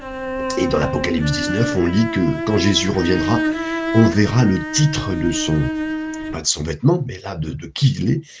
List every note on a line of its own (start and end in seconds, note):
0.00 1.18 C4
1.21 1.76 D4
1.76 2.94 E4
2.96 3.53 D#4
3.53 4.12 E4
4.13 6.34 D#4